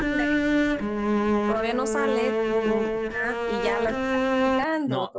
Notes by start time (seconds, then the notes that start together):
0.00 D4
0.80 G#3
1.56 A3
3.11 A#3
3.90 C4